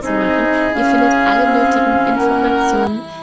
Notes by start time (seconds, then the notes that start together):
0.00 C4 D#4 G#4 D#5
0.74 C#4 F5
1.45 C4
2.15 A#3 A#4 F#5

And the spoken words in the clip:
zu machen. Ihr findet alle nötigen Informationen